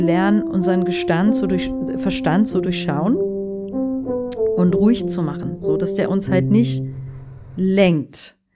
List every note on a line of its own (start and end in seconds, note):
0.00 0.60 E4
0.60 1.23 F4
1.25 2.50 C4
2.51 3.13 F3
3.13 3.72 G3
3.72 4.03 C4
4.06 4.36 B3
4.36 4.67 A3
4.70 4.98 G3
4.98 5.61 F3
5.62 6.24 G3
6.26 6.88 C3